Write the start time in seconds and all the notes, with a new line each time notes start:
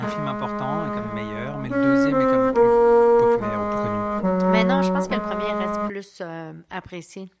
0.01 G#3
1.69 C#4
2.11 C4
2.54 A#3
3.40 G#3
4.22 F#3
5.09 G#3